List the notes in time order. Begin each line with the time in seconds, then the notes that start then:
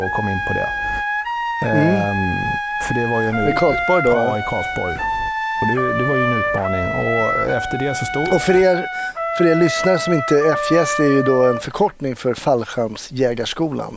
0.00 G#5
1.25 A#5
1.65 G#5
3.32 F5
4.14 F#5
4.98 A5
5.76 D5
6.63 E5
7.47 F#5
9.15 E5
10.40 D5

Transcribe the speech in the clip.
och kom in på det. Ehm, För det var ju en, I Karlsborg då? Ja, i Karlsborg. Och det, det var ju en utmaning. Och efter det så stod... Och för er, för er lyssnare som inte är FJS, är ju då en förkortning för Fallskärmsjägarskolan.